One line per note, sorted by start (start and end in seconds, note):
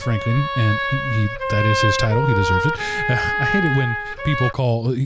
0.00 1.39 C#5
1.39 2.09 C5
2.10 2.77 A#4
2.77 4.16 G#4
4.17 4.52 C#5